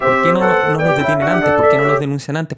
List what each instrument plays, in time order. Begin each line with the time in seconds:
0.00 tuba C4, trombone G4, horn C5, trumpet E5
0.40 tuba B3, trombone A4, trumpet F#5
0.61 tuba A3
0.77 tuba B3, horn D5, trumpet G5
0.85 trombone G4
0.99 tuba C#4, trombone E4, horn E5
1.19 tuba D4, trombone F#4, trumpet F#5
1.31 trombone G4
1.42 trombone A4, horn D5
1.61 tuba A3, trumpet E5
1.81 trombone G4, horn C#5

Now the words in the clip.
¿Por qué no, no los detienen antes? ¿Por qué no los denuncian antes?